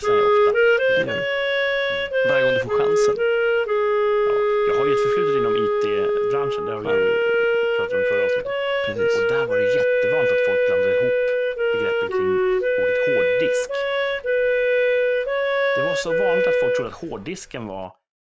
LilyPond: \new Staff \with { instrumentName = "clarinet" } { \time 4/4 \tempo 4 = 114 gis'4 ais'8 c''8 cis''2 | c''4 gis'4 ais'4 gis'4~ | gis'1~ | gis'4 ais'2 b'4 |
cis''4 ais'4 b'2~ | b'2 ais'4 fis'4 | b'2 cis''4 b'4~ | b'4 cis''4. b'4. | }